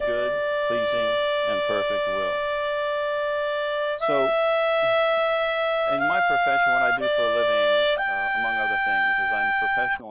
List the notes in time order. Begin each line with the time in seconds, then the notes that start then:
0.00 D5
4.00 E5
5.99 F5
7.00 D5
7.97 G5